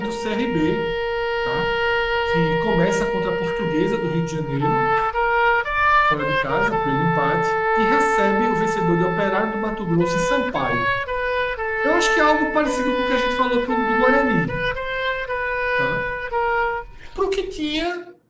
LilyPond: \new Staff \with { instrumentName = "oboe" } { \time 4/4 \tempo 4 = 114 ais'1~ | ais'1~ | ais'8. a'4 ais'4 d''4 c''16~ | c''16 ais'8 a'2.~ a'16~ |
a'2. b'4 | cis''4 b'4 a'2 | b'2 a'4. b'8 | c''4 b'2 ais'4 | }